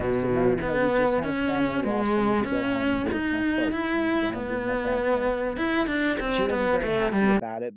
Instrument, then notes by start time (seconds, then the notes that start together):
cello
0.00 B2
0.61 B3
1.23 C#4
1.84 G#3
2.44 C#4
3.11 D#4
3.72 E4
4.33 B3
5.56 E4
5.87 D4
6.19 C4
6.49 B3
6.82 A3
7.12 G3